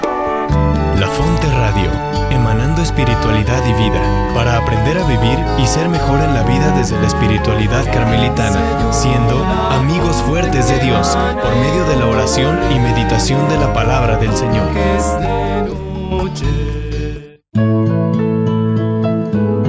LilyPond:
<<
  \new Staff \with { instrumentName = "flute" } { \time 4/4 \tempo 4 = 122 d''4 e''2 fis''4~ | fis''2. a''4~ | a''4 gis''4 fis''2 | f''4 fis''4 gis''2 |
fis''4 f''2 ais''4 | gis''4 fis''4 f''4 dis''4~ | dis''4 f''4 g''4 f''4~ | f''4 dis''4 f''2 | }
  \new Staff \with { instrumentName = "saxophone" } { \time 4/4 fis'4 b'8 g'8 a'2~ | a'2 d''4 b'4~ | b'2~ b'8 a'8 gis'4~ | gis'4 ais'4 cis''4 c''8 cis''8 |
dis''4 cis''2.~ | cis''4. c''8 cis''4 c''4~ | c''4. ais'4. c''4 | ais'8 gis'8 g'4 c''4 ais'8 gis'8 | }
  \new Staff \with { instrumentName = "saxophone" } { \time 4/4 d'2 cis'4 d'4~ | d'2 a'4 fis'4~ | fis'4 e'4 dis'2 | cis'2 gis'4 fis'8 f'8 |
dis'8 gis'2~ gis'8 fis'4 | f'4 fis'4 gis'2~ | gis'8 g'8 f'4 dis'8 d'8 dis'4 | d'4 dis'2 d'4 | }
  \new Staff \with { instrumentName = "cello" } { \time 4/4 b8 a8 g8 e8 a4 d4~ | d2 d'4 dis'4~ | dis'4 e'4 b4 c'4 | cis'4 fis4 f8 fis8 gis8 ais8 |
c'4 cis'4 cis4 fis8 gis8 | ais4 dis4 f8 fis8 gis4 | c'4 d'4 dis'4 gis4 | ais4 c'8 ais8 gis4 ais4 | }
>>